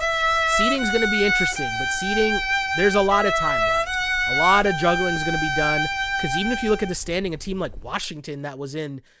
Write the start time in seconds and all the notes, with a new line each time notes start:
0.00 E5
0.77 F#5
1.55 G5
3.10 E5
3.86 F#5
4.64 G5